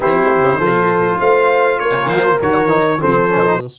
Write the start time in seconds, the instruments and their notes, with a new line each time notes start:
0.00 tuba C4, trombone E4, horn G4, trumpet C5
0.58 tuba F3, trombone F4, horn A4
1.20 tuba A3, horn C5, trumpet F5
1.79 tuba A#3, horn A#4, trumpet C#5
2.08 trumpet C5
2.41 tuba D#3, trombone F#4, trumpet C#5
2.68 trombone D#4
2.99 tuba F3, trombone C4, horn A4, trumpet C5
3.29 trombone C#4
3.44 trombone D#4